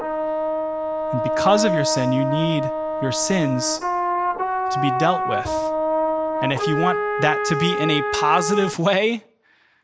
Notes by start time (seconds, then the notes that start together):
0.00 D#4
3.81 F4
4.38 F#4
5.45 D#4
6.58 G#4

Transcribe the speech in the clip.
And because of your sin, you need your sins to be dealt with. And if you want that to be in a positive way,